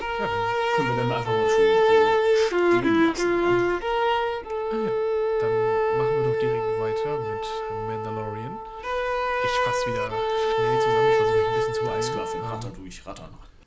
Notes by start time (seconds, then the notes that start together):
0.00 A#4
1.25 A4
2.51 F4
2.83 E4
3.18 F4
3.81 A#4
4.42 A4
8.83 B4
10.09 A4